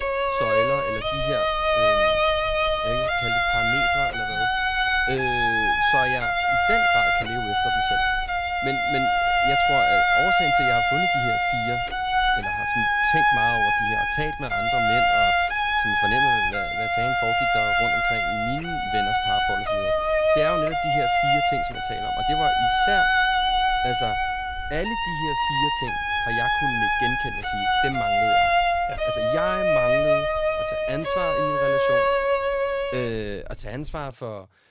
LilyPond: \new Staff \with { instrumentName = "violin" } { \time 4/4 \tempo 4 = 58 cis''4 dis''2 f''4 | fis''4 gis''4 f''4 fis''4 | f''2.~ f''8 fis''8 | gis''2 f''4 gis''4 |
f''2 fis''4 dis''4 | f''4 fis''2. | ais''4 gis''4. fis''8 f''4 | dis''2 cis''2 | }